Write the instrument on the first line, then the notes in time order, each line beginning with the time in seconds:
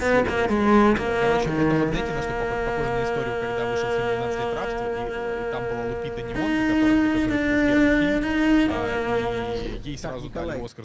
cello
0.00 B3
0.28 A#3
0.49 G#3
0.97 A#3
1.45 D#3
1.94 A#3
6.35 D#4
7.29 D4
8.22 D#4
8.69 A#3